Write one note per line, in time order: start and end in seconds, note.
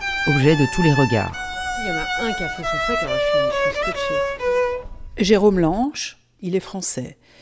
0.00 0.42 G5
0.42 1.30 A5
1.33 2.62 F#5
2.62 3.06 E5
3.07 3.51 D5
3.51 3.73 C#5
3.74 3.82 D5
3.82 3.93 E5
3.94 4.38 C#5
4.39 4.82 B4